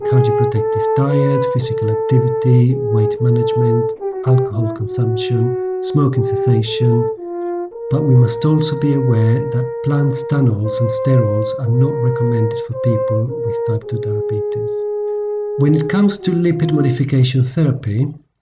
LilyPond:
\new Staff \with { instrumentName = "horn" } { \time 4/4 \tempo 4 = 113 gis'4 a'4 b'4 a'4~ | a'4 gis'4 a'4. g'16 fis'16 | g'8 e'8 fis'2~ fis'8 g'8~ | g'8 a'4 f'4 ais'4.~ |
ais'1 | c''2 ais'2 | c''4 ais'4 gis'2~ | gis'2~ gis'8 fis'8 f'4 | }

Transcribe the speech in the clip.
cardioprotective diet, physical activity, weight management, alcohol consumption, smoking cessation, but we must also be aware that plant stanols and sterols are not recommended for people with type 2 diabetes. When it comes to lipid modification therapy,